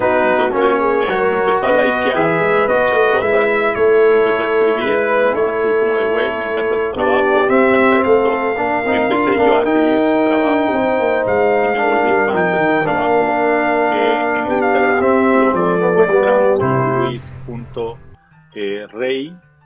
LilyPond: <<
  \new Staff \with { instrumentName = "trumpet" } { \time 4/4 \tempo 4 = 112 b'4 cis''2 dis''4 | e''4 dis''4 e''4 cis''4~ | cis''4 b'4 cis''2~ | cis''4 d''4 e''4 f''4~ |
f''2 g''2~ | g''4 f''2 g''4 | f''2. g''16 f''8. | e''4 d''2 c''4 | }
  \new Staff \with { instrumentName = "horn" } { \time 4/4 fis'4. gis'8 ais'4 b'4~ | b'2. a'4~ | a'4 b'4 a'2~ | a'4 g'2 a'4 |
ais'1 | c''2 ais'2~ | ais'2. g'4~ | g'4 a'4 g'2 | }
  \new Staff \with { instrumentName = "trombone" } { \time 4/4 dis'4 cis'4 fis'2 | gis'4 fis'4 e'2~ | e'1~ | e'4 d'4 c'2 |
d'8 dis'8 f'8 d'8 dis'2~ | dis'2 d'4 dis'4 | d'1 | c'4. b16 a16 b4 e'4 | }
  \new Staff \with { instrumentName = "tuba" } { \time 4/4 b4 ais4 fis4 b4 | e8 gis8 b8 a8 gis4 a4~ | a4 gis4 a2~ | a4 b4 c'4 a4 |
ais8 c'8 d'8 ais8 dis'4. d'8 | c'8 ais8 gis4. g8 f8 dis8 | ais2. b4 | c'4 f4 g4 c4 | }
>>